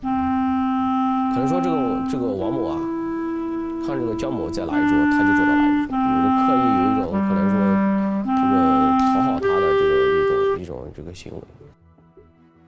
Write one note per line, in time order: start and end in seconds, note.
0.03 2.36 C4
2.36 4.70 E4
4.70 5.88 D4
5.88 7.06 C4
7.09 8.25 G3
8.25 9.40 C4
9.40 10.58 G4